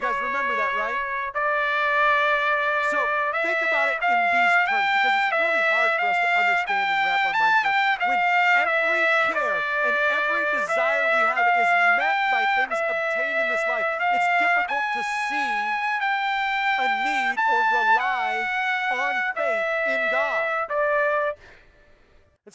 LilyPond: \new Staff \with { instrumentName = "trumpet" } { \time 4/4 \tempo 4 = 90 cis''2 d''2~ | d''4 e''4 f''4 g''4 | e''4 f''4 g''4 a''8 g''8 | f''4 e''4 d''2 |
e''4 f''4 g''4 e''4~ | e''4 f''4 gis''2 | g''2 a''4 fis''4~ | fis''4 e''2 d''4 | }